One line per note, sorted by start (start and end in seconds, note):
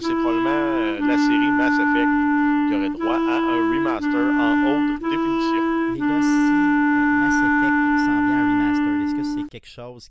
0.00 0.96 E4
0.96 2.96 D4
2.96 3.96 E4
3.98 4.98 D4
5.00 5.96 E4
5.96 9.46 D4